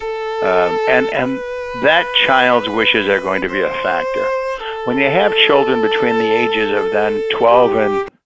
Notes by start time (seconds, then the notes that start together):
0.00 A4
1.14 B4
3.48 C5
4.59 A4
7.48 G4